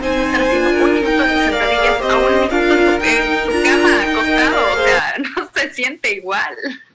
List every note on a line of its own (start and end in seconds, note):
0.00 0.50 C4
0.00 0.50 D#4
0.00 0.72 C5
0.00 1.02 G#5
0.50 1.01 D4
0.50 1.00 F4
0.72 1.22 A#4
1.00 1.25 D#4
1.00 1.52 D#4
1.00 1.52 G5
1.26 1.78 A#4
1.26 1.50 D#5
1.50 2.02 A#3
1.50 1.99 D5
1.50 2.01 F5
1.78 1.98 G#4
1.98 2.49 C4
1.98 2.48 G4
1.98 2.49 C5
1.98 2.50 D#5
2.49 2.99 D4
2.49 3.00 F4
2.49 4.25 A#4
2.49 2.99 F5
2.99 3.50 D#4
2.99 3.49 G5
3.50 4.01 D4
3.50 4.02 F4
3.50 4.00 A#5
4.00 4.51 D#4
4.00 4.28 D#4
4.00 4.50 G5
4.25 4.74 A#4
4.25 4.50 D#5
4.51 5.00 A#3
4.51 4.76 D5
4.51 5.00 F5
4.74 4.99 G#4
4.74 5.00 C5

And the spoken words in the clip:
mismo estar haciendo un minuto de sentadillas a un minuto en tu, en tu cama acostado, o sea, no se siente igual.